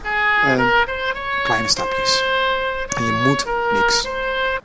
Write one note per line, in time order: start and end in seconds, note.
0.04 0.57 G#4
0.57 0.86 A#4
0.87 1.14 C5
1.14 1.72 C#5
1.76 2.88 C5
2.88 3.45 C#5
3.45 4.03 A#4
4.04 4.60 C5